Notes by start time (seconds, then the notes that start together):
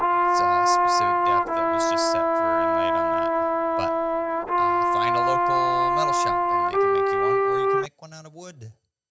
0.00 F4
1.47 E4
4.48 F4
6.72 G4